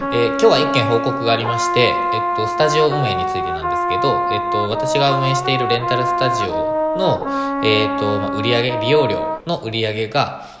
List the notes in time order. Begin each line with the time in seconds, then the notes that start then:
0.00 C#4
1.46 F4
2.90 F#4
3.61 F4
4.73 D#4
5.07 F4
5.43 F#4
5.80 F4
6.48 D#4
7.23 C#4
8.67 D#4